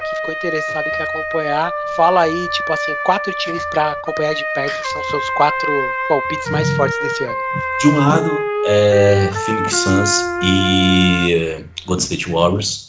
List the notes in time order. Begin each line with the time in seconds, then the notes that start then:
0.00 D#5
1.63 D5
4.05 D#5
4.83 C5
6.45 A#4
7.27 C5
8.12 G#4
8.90 G4
9.34 A4
9.71 F4